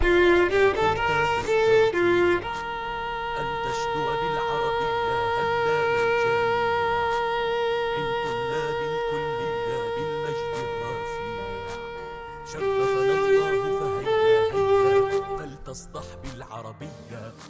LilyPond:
\new Staff \with { instrumentName = "violin" } { \time 4/4 \tempo 4 = 124 f'4 g'8 a'8 ais'4 a'4 | f'4 ais'2.~ | ais'1~ | ais'1~ |
ais'1~ | ais'1~ | ais'2 g'2~ | g'4 a'4 g'2 | }